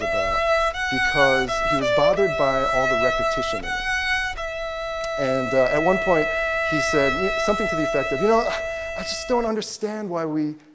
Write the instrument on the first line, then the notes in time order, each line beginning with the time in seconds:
violin
0.00 E5
0.73 F#5
1.47 E5
1.81 D5
2.16 E5
3.62 F#5
4.36 E5